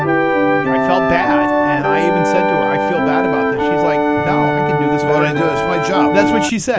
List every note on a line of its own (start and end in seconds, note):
0.00 0.33 E4
0.00 1.18 G4
0.00 0.63 B4
0.07 0.65 G5
0.33 0.62 D4
0.63 1.22 C4
0.63 1.22 E5
0.63 1.82 A5
1.19 1.81 D4
1.19 1.78 F#4
1.19 1.81 D5
1.81 2.97 G3
1.81 2.95 D4
1.81 2.99 B4
1.81 3.58 G5
2.95 3.56 C4
2.95 3.54 E4
2.95 6.49 A4
3.58 4.16 D4
3.58 5.34 D4
3.58 5.34 F#5
4.17 4.75 D3
4.75 5.34 D4
5.34 5.93 C#4
5.34 5.92 E4
5.34 5.92 G5
5.92 6.49 D4
5.92 6.49 F#5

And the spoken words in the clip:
I I felt bad, and I even said to her, "I feel bad about this." She's like, "No, I can do this." That's what. I do. It's my job. That's what she said.